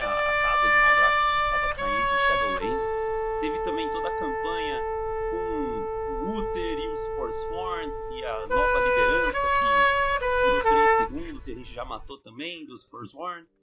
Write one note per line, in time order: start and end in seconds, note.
0.00 1.74 D5
1.77 2.60 C#5
2.60 8.47 A4
8.49 9.33 B4
9.33 10.20 C#5
10.21 10.64 B4
10.64 11.07 A4